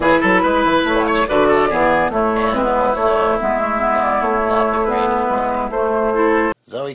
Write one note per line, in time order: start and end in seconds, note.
0.00 0.21 E3
0.00 1.27 E4
0.00 0.20 G#4
0.00 0.86 B4
0.20 0.43 F#3
0.20 0.41 A4
0.42 0.64 G#3
0.42 1.05 B4
0.64 0.83 E3
0.83 1.26 A3
0.83 1.26 C#5
1.06 1.27 C#5
1.26 1.72 D3
1.26 1.70 F#4
1.26 1.47 B4
1.26 2.11 D5
1.47 1.68 A4
1.69 2.09 E3
1.69 2.12 B3
1.69 2.11 G#4
2.09 2.51 A3
2.09 2.54 A3
2.09 6.13 E4
2.09 2.54 C#5
2.51 2.93 G#3
2.51 2.63 C4
2.51 2.95 B4
2.63 2.95 B3
2.95 3.38 A3
2.95 3.40 A3
2.95 3.37 C#5
3.39 4.21 G#3
3.39 3.59 B3
3.39 4.02 E5
3.59 3.79 A3
3.79 4.42 B3
4.02 4.21 D5
4.21 5.27 A3
4.21 4.84 C#5
4.43 4.85 A3
4.84 5.72 B3
4.84 5.69 B4
5.29 5.69 G#3
5.69 6.52 A3
5.69 6.14 A3
5.69 6.52 C5
6.13 6.52 E4
6.13 6.52 A4